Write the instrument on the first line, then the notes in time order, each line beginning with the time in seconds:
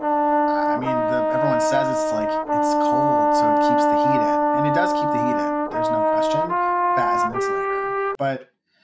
trombone
0.00 D4
0.84 D#4
2.46 D4
5.72 D#4
6.49 F4
7.34 G4